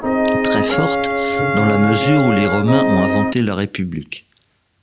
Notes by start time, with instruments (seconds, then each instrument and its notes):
0.00 tuba C4, trombone D#4, horn G#4, trumpet D#5
0.68 tuba C#4, trombone C#4, trumpet F5
1.38 tuba C#3
2.02 tuba C#4
2.65 tuba C4, trombone D#4, trumpet D#5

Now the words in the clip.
très forte dans la mesure où les Romains ont inventé la République.